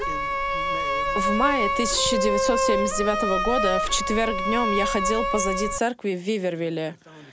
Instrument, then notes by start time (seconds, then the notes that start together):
viola
0.00 C#5
1.95 C5
2.90 D#5
3.88 C#5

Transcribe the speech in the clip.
В мае 1979 года в четверг днем я ходил позади церкви в Вивервилле,